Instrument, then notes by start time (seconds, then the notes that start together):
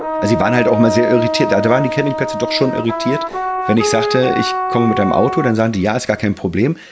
trombone
0.00 D#4
2.87 E4
3.33 F#4
3.79 G#4
4.22 F#4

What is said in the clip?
Also sie waren halt auch mal sehr irritiert. Da waren die Campingplätze doch schon irritiert, wenn ich sagte, ich komme mit deinem Auto, dann sagen die, ja, ist gar kein Problem.